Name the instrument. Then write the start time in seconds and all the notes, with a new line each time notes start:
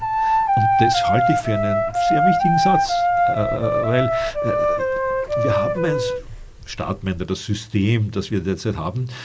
flute
0.00 A5
0.47 G5
0.93 F5
1.43 E5
1.92 F5
2.39 G5
2.88 F5
3.34 E5
3.59 D5
3.83 E5
4.34 D5
4.78 C5
5.28 D5
5.74 B4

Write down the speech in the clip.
Und das halte ich für einen sehr wichtigen Satz, äh, äh weil wir haben ein Staat meint das System, das wir derzeit haben,